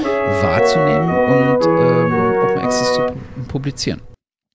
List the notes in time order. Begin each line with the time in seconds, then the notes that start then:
0.00 C#4 G#4 C#5 E5
0.55 A#3 F#4
1.06 B3 B4 D#5
1.59 E3 G#4 C#5
2.10 F#3 F#4 A#4
2.62 B3 B4 D#5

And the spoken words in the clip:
wahrzunehmen und ähm, Open Access zu publizieren.